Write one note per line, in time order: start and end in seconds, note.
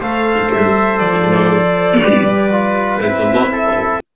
0.00 0.50 A3
0.00 2.01 A4
0.00 2.00 C5
0.00 0.51 F5
0.52 1.00 G3
0.52 0.98 E5
0.98 2.00 F3
0.98 2.98 D5
2.02 3.01 G3
2.02 2.51 G4
2.02 3.52 B4
2.51 3.00 F4
3.00 4.00 C4
3.00 4.00 E4
3.00 4.00 E5
3.52 4.00 A4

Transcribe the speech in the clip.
because you know there's a lot of